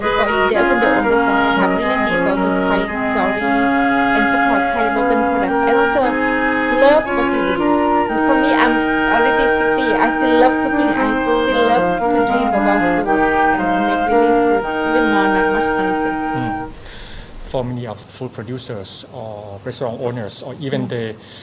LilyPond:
<<
  \new Staff \with { instrumentName = "flute" } { \time 4/4 \tempo 4 = 115 dis''4 f''2 dis''4 | cis''8 dis''2 f''4.~ | f''2~ f''8 g''4 gis''8~ | gis''2~ gis''8 ais''4 g''8~ |
g''1~ | g''2 f''2~ | f''4 g''4 f''2 | g''1 | }
  \new Staff \with { instrumentName = "oboe" } { \time 4/4 b'8 ais'8 gis'4 ais'4. gis'8~ | gis'8 ais'4 gis'2~ gis'8~ | gis'2~ gis'8 ais'4 gis'8~ | gis'4. cis''8 b'8 ais'4.~ |
ais'1~ | ais'4 c''2 ais'4 | gis'4 g'4 c''4 ais'4~ | ais'1 | }
  \new Staff \with { instrumentName = "clarinet" } { \time 4/4 gis'8 fis'8 f'8 dis'8 cis'4. c'8 | cis'4. c'4 cis'4.~ | cis'2.~ cis'8 dis'8~ | dis'4. f'2 dis'8~ |
dis'1~ | dis'2. d'8 c'8 | d'4 dis'2 d'4 | dis'1 | }
  \new Staff \with { instrumentName = "bassoon" } { \time 4/4 gis4 cis'8 c'8 ais8 gis8 fis8 gis8 | f8 fis4 gis4 cis4.~ | cis8 cis'4 b4 ais4 c'8~ | c'4. cis'4 d'4 dis'8~ |
dis'4. dis2 dis'8~ | dis'8 d'8 c'8 ais8 gis8 f8 ais8 gis8 | g8 f8 dis4 gis4 ais4 | dis1 | }
>>